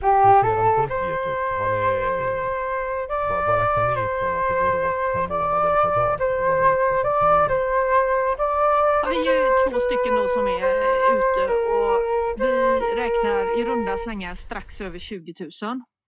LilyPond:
\new Staff \with { instrumentName = "flute" } { \time 4/4 \tempo 4 = 136 g'4 a'4 c''2~ | c''2. d''4~ | d''4 c''2. | d''2 c''2 |
d''4 c''2 d''4~ | d''8 c''16 b'16 c''4 b'2 | c''2 ais'2 | c''4 ais'2. | }